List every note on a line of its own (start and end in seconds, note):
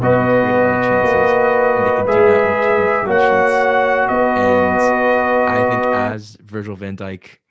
0.00 1.02 B3
0.00 2.05 F#4
0.00 3.05 B4
0.00 2.05 D#5
1.02 2.04 A#3
2.06 3.06 G#3
2.06 3.05 G#4
2.06 3.08 E5
3.05 4.08 A#3
3.05 6.10 F#4
3.05 4.07 C#5
3.05 4.07 F#5
4.07 6.12 B3
4.07 6.12 B4
4.07 6.11 D#5